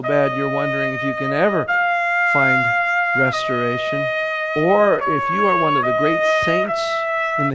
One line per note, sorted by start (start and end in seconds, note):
0.03 1.67 D#5
1.67 3.33 F5
3.33 4.99 D#5
5.00 5.83 C#5
5.83 6.66 D#5
6.67 7.50 E5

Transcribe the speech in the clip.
bad, you're wondering if you can ever find restoration, or if you are one of the great saints in the